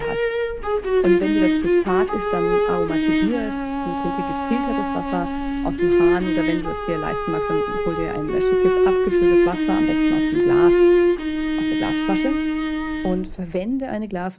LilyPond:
\new Staff \with { instrumentName = "viola" } { \time 4/4 \tempo 4 = 145 ais'4. gis'8 fis'8 f'8 dis'4 | f'8 fis'8 gis'2 dis'4 | cis'1~ | cis'2 f'4 dis'4 |
gis'1 | fis'2 f'4 dis'4~ | dis'4 f'2 dis'4~ | dis'1 | }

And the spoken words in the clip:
hast. Und wenn dir das zu fad ist, dann aromatisiere es und trinke gefiltertes Wasser aus dem Hahn oder wenn du es dir leisten magst, dann hol dir ein schickes abgefülltes Wasser, am besten aus dem Glas, aus der Glasflasche und verwende eine Glas-